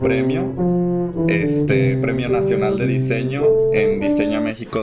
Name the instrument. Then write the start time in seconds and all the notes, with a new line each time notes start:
tuba
0.00 C3
0.57 F3
1.15 E3
1.39 D3
1.68 C3
2.27 G3
2.80 C3
3.39 A3
4.00 D4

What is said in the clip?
premio, este Premio Nacional de Diseño en Diseño México